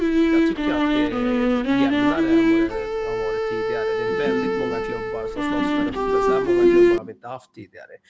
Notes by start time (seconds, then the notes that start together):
0.00 E4
0.57 D4
1.11 B3
1.65 C#4
1.89 D4
2.15 E4
2.70 A4
5.36 D4
5.94 G4
6.45 F4